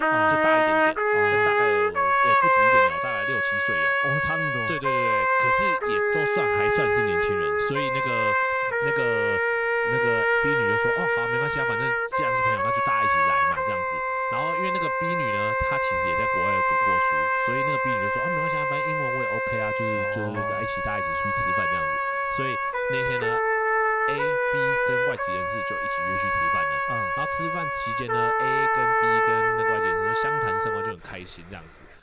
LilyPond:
\new Staff \with { instrumentName = "trumpet" } { \time 4/4 \tempo 4 = 62 dis'4 gis'4 cis''8 c''8 cis''4~ | cis''4 c''4 gis'2 | c''4 ais'2.~ | ais'8 c''8 cis''4 c''2~ |
c''1~ | c''4 cis''2~ cis''8 b'8 | a'4 b'4 cis''2~ | cis''4 a'2. | }